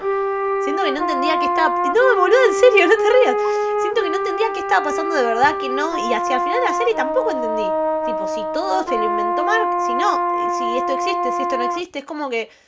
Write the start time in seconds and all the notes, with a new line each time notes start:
0.00 G4
0.98 F4
1.97 G4
2.95 G#4
3.95 G4
5.91 F4
6.90 D#4
8.86 F4